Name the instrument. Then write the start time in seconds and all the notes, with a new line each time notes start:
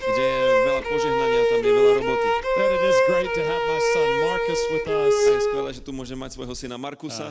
violin
0.00 C5
0.84 A#4
1.63 G#4
2.01 A#4
2.43 C5
3.24 A#4
4.86 G#4